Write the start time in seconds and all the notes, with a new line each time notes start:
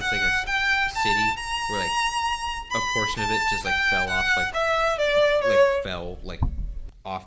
0.00 F#5
0.46 G5
0.94 A5
1.36 A#5
2.70 B5
3.16 A5
3.64 G5
4.06 F#5
4.53 E5
4.98 D5
5.41 C#5